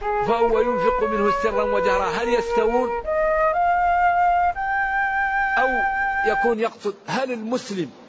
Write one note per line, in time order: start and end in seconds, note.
0.01 0.26 G#4
0.26 0.51 A#4
0.53 1.00 B4
1.00 1.51 C#5
1.51 2.02 B4
2.02 3.03 A#4
3.03 3.53 D#5
3.53 4.54 F5
4.54 6.54 G5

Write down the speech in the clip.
فهو ينفق منه سرا وجهرا. هل يستوون؟ أو يكون يقصد هل المسلم